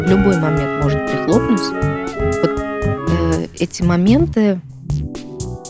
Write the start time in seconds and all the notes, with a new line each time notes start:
0.00 F#3 C#4 A#4 F#5
0.42 C#3 G#4 E5
0.85 G#3 C4 D#5
1.07 F#4
1.27 A3 C#4 E4 C#5
1.50 G#3
1.68 F#3 A4 D#5
1.94 E5
2.03 F#5
2.12 G#3 C4 G#4 E5
2.36 C#4
2.57 D#5
2.79 C4
2.97 C#3 E4 C#5